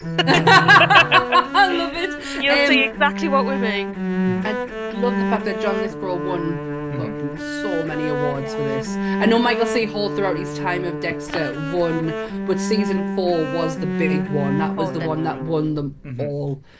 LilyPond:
\new Staff \with { instrumentName = "cello" } { \time 4/4 \tempo 4 = 122 e2 b4 cis'4 | d'8 cis'8 b8 a8 g2 | fis4 b8 a8 g4 a4 | d2. d'4 |
b4 a4 g4 a4 | d2. d'8 cis'8 | b8 a8 g2 c'4 | fis4 g4 c2 | }